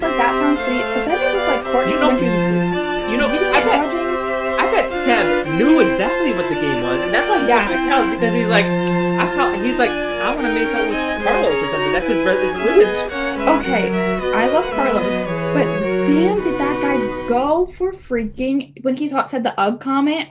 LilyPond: <<
  \new Staff \with { instrumentName = "violin" } { \time 4/4 \tempo 4 = 110 e''4 f''4 g''8 f''8 e''4 | a''2 g''8 f''8 e''4~ | e''4 f''4 g''4 a''4~ | a''4 g''2 a''4~ |
a''2 gis''4 g''4 | gis''4 ais''4 gis''2 | fis''8 e''8 fis''8 e''8 dis''8. fis''16 e''8 dis''8 | cis''2 b'2 | }
  \new Staff \with { instrumentName = "violin" } { \time 4/4 c''2 d''4 c''4~ | c''4 d''2 c''4~ | c''4. b'8 c''2 | d''2 c''2~ |
c''2 d''4 ais'4 | dis''8 c''8 cis''4 b'4 e''8 dis''8 | cis''8 b'8 ais'4 b'2~ | b'4 ais'4 fis'2 | }
  \new Staff \with { instrumentName = "viola" } { \time 4/4 g'4 a'4 g'2 | f'2 g'2~ | g'4 f'4 e'4 f'4~ | f'2 e'4 f'4~ |
f'2. dis'4~ | dis'8 gis'4 fis'8 e'8 fis'8 gis'4 | cis'4 fis'2 b4 | gis'4 fis'8 e'8 dis'2 | }
  \new Staff \with { instrumentName = "cello" } { \time 4/4 c'4 a4 b4 c'4 | f4 d'8 c'8 b4 c'4~ | c'4 d'4 c'4 f'8 e'8 | d'8 c'8 ais4 c'4 f4~ |
f4 f'8 dis'8 d'8 ais8 dis'8 cis'8 | c'8 gis8 cis'8 dis'8 e'8 dis'8 cis'8 b8 | ais8 gis8 fis4 b8 ais8 gis8 fis8 | e4 fis4 b,2 | }
>>